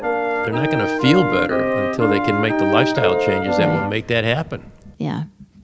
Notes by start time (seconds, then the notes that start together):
0.00 A#3 D4 A#4 F5
0.51 D#4 G5
0.98 D4 F4 F5
1.48 C4 G4 C5 D#5
1.98 D4 F4 A#4 F5
2.22 G#4
2.47 D#4 G4 G5
2.95 A3 C5 F5
3.42 B3 D4 D5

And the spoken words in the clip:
They're not going to feel better until they can make the lifestyle changes that will make that happen. Yeah.